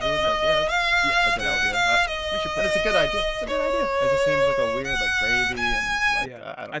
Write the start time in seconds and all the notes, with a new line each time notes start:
0.00 D#5
0.68 F5
1.39 F#5
1.73 F5
2.07 D#5
3.47 C#5
4.84 F#5
5.56 G#5